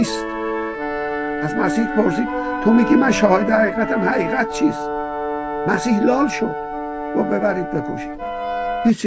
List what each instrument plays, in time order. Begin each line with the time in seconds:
0.00 bassoon A3, clarinet E4, oboe A4, flute C#5
0.74 bassoon D3, clarinet D4, flute F#5
1.53 bassoon D4
1.86 bassoon C#4
2.24 bassoon B3, oboe B4
2.61 bassoon A3
2.96 bassoon G3, flute E5
3.71 bassoon A3, clarinet C#4, oboe A4
4.45 bassoon D3, clarinet D4, flute F#5
6.69 bassoon D4
8.17 bassoon G#3, oboe B4, flute F5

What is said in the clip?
است. از مسیح پرسید تو میگی من شاهد حقیقتم حقیقت چیست؟ مسیح لال شد. و ببرید بکشید. هیچ